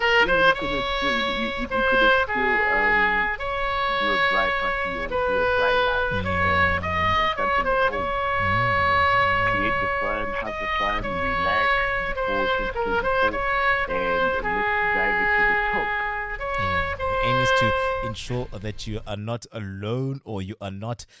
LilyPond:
\new Staff \with { instrumentName = "oboe" } { \time 4/4 \tempo 4 = 106 ais'8 c''8 cis''2 c''4 | gis'2 cis''2~ | cis''4 b'2 cis''4 | dis''4 cis''8 c''8 cis''2~ |
cis''2~ cis''8 dis''4 cis''8~ | cis''4. c''4 ais'8 c''8 cis''8~ | cis''8 c''4 gis'2~ gis'8~ | gis'4 cis''4 c''2 | }